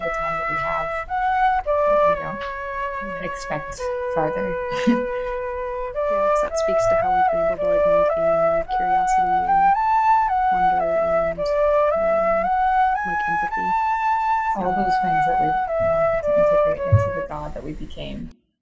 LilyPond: \new Staff \with { instrumentName = "flute" } { \time 4/4 \tempo 4 = 111 e''2 fis''4 d''4 | cis''2. b'4~ | b'2. d''4 | e''4 fis''8 e''8 d''4 e''4 |
fis''4. g''8 a''4 fis''4 | e''4 d''4 e''4 fis''4 | gis''4 a''2 fis''4~ | fis''4 e''4 d''4 cis''4 | }